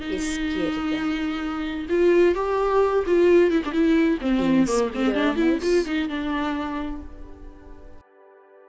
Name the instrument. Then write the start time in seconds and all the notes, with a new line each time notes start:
viola
0.00 D#4
1.89 F4
2.34 G4
3.06 F4
3.51 E4
3.65 D4
3.71 E4
4.21 C4
4.67 A#3
4.94 C4
5.14 D4
5.36 E4
5.62 F4
5.85 D#4
6.08 D4